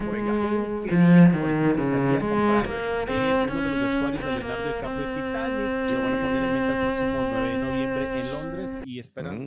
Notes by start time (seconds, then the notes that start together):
0.00 G#3
0.90 F3
1.33 D#3
1.77 C#3
2.20 G#3
2.65 A#3
3.07 C4
3.48 C#4
4.21 C4
4.41 A#3
4.83 C4